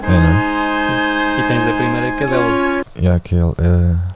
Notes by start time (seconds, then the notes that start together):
0.00 G#3 D#4 C5 G#5
2.26 C#4 F4 C#5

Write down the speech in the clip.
É, não é? E tens a primeira cadela, Yeah, que é, é